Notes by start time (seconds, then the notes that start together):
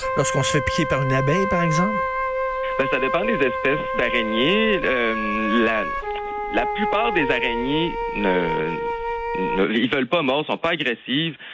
0.01 C5
4.81 C#5
6.02 G#4
7.18 A#4